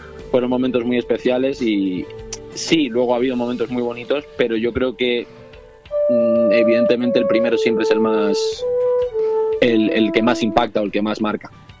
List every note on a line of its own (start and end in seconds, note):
0.00 5.89 A4
5.90 6.97 D5
7.00 7.50 C#5
7.50 8.57 A4
8.58 9.11 B4
9.11 9.63 A4
9.63 10.70 E4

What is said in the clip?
fueron momentos muy especiales y sí, luego ha habido momentos muy bonitos, pero yo creo que mm, evidentemente el primero siempre es el más, el, el que más impacta o el que más marca.